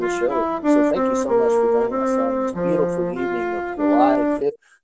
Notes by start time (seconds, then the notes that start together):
0.00 F4
0.29 E4
0.62 D4
0.94 C4
1.28 A#3
1.90 C4
2.54 F3
3.14 F4
3.77 D4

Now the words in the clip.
the show. So thank you so much for joining us on this beautiful evening of July fifth,